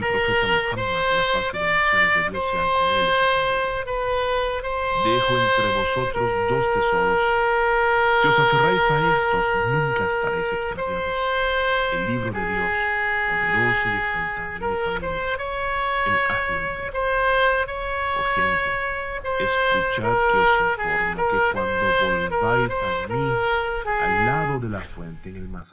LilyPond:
\new Staff \with { instrumentName = "oboe" } { \time 4/4 \tempo 4 = 78 ais'4 c''4 d''4 c''4~ | c''4 b'4 c''2 | ais'1~ | ais'2 c''2 |
gis'2. ais'8 c''8 | cis''2 c''4 cis''4~ | cis''4 c''4 ais'4 gis'8 ais'8 | c''4 ais'8 c''8 ais'4 gis'4 | }